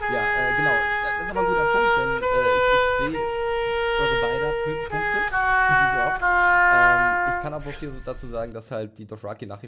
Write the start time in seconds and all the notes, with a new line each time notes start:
0.00 G#4
1.35 A#4
2.21 B4
3.13 A#4
4.90 G#4
5.31 F#4
6.20 F4